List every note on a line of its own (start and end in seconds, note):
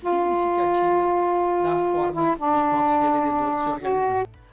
0.02 2.12 F4
2.12 2.36 E4
2.37 3.79 D4
3.80 4.25 F#4